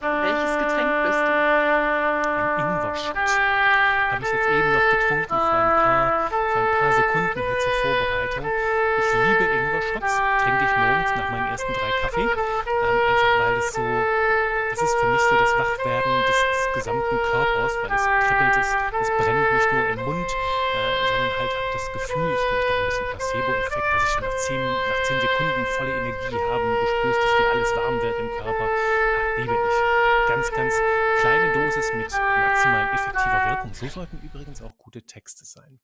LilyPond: \new Staff \with { instrumentName = "oboe" } { \time 4/4 \tempo 4 = 57 d'2. g'4 | a'4 e'4 a'4 b'4 | a'4. g'4. c''8 ais'16 a'16 | ais'4 a'4 ais'4 c''4 |
ais'4 g'4 a'4 c''4~ | c''4 b'4 c''8 d''8 c''4~ | c''4 ais'2 a'4 | ais'4 a'4. g'4 fis'8 | }